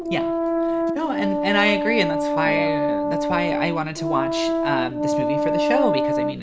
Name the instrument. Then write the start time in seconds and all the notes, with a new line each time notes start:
horn
0.00 E4
1.02 D4
3.95 E4
4.89 D4